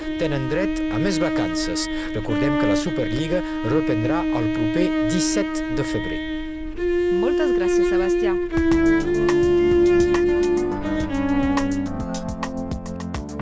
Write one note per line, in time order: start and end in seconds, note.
0.00 2.28 D#4
2.28 2.85 D4
2.85 6.74 D#4
6.77 8.50 F4
8.51 9.05 E4
9.05 10.78 F4
10.83 11.08 D#4
11.08 11.94 C#4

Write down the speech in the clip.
tenen a més vacances. Recordem que la Superliga reprendrà el proper 17 de febrer. Moltes gràcies, Sebastià.